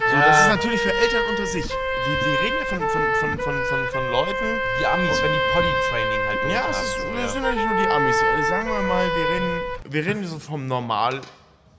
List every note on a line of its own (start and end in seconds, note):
0.00 0.54 A4
0.54 1.66 A#4
1.69 2.79 C5
2.79 3.35 A4
3.37 3.92 B4
3.92 7.42 C5
7.42 7.55 A#4
7.55 8.65 A4
8.65 9.77 B4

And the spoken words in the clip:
So, das ist natürlich für Eltern unter sich. Wir, wir reden ja von, von, von, von, von, von Leuten, Die Amis, wenn die Potty-Training halt durch ja, haben. es ist, so, das ja. sind ja nicht nur die Amis. Äh, Sagen wir mal, wir reden, wir reden so vom normal